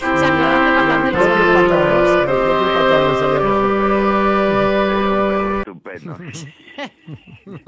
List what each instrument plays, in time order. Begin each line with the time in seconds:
0.00 bassoon C4, clarinet E4, oboe G4, flute C5
1.11 bassoon F3, clarinet F4, oboe A4
1.70 oboe B4, flute D5
2.25 bassoon C4, clarinet G4, oboe C5, flute D#5
3.38 bassoon G3, oboe B4, flute D5